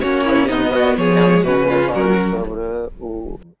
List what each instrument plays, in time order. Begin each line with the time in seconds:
0.00 cello A#3, viola C#4, violin F#4 C#5
0.24 violin E4
0.47 viola B3, cello B3, violin D#4 D#5
0.73 violin F#4
0.96 cello F3, violin G#4 C#5
1.24 viola G#3
1.43 cello C#3, viola C#4, violin F#4 B4
1.68 violin F4
1.93 cello F#3, violin F#4 A#4